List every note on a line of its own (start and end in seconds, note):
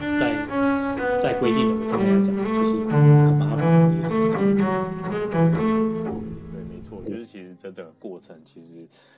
0.00 0.48 D4
0.48 0.97 C#4
0.98 1.43 B3
1.43 1.92 A3
1.97 2.43 G3
2.43 2.91 A3
2.91 3.60 D3
3.60 4.08 E3
4.10 4.34 A3
4.37 4.59 G3
4.59 5.08 F#3
5.10 5.32 G#3
5.32 5.56 E3
5.58 6.06 A3